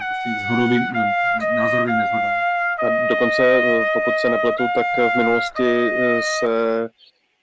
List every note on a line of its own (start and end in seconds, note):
0.00 0.92 F#5
0.94 1.40 F5
1.40 1.86 D#5
1.87 2.78 F5
2.78 4.58 D#5
4.58 5.50 F5
5.55 6.47 D#5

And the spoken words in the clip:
prostě zhodovým, názorovým nezhodám. A dokonce, pokud se nepletu, tak v minulosti se